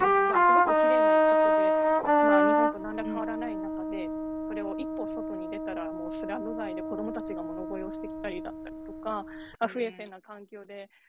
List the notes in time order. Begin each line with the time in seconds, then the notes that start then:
0.00 G4
0.34 F4
0.67 D#4
2.06 D4
2.72 D#4